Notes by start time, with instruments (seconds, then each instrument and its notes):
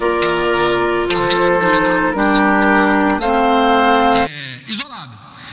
0.00 bassoon A#3, clarinet F4, oboe A#4, flute D5
1.08 bassoon F3, oboe A4, flute C5
1.60 clarinet D#4
2.11 bassoon G3, clarinet D4, oboe G4, flute A#4
3.18 bassoon A3, clarinet C4, oboe C5, flute F5